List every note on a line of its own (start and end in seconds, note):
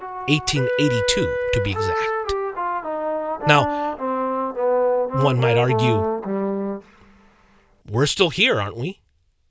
0.00 0.55 F#4
0.55 1.68 B4
1.74 2.25 A4
2.25 2.53 G4
2.55 2.83 F4
2.83 3.40 D#4
3.40 3.97 D4
3.97 4.54 C4
4.54 5.08 B3
5.08 5.37 C4
5.39 5.66 A#3
5.66 6.23 A3
6.24 6.81 G3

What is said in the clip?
1882 to be exact. Now, one might argue, we're still here, aren't we?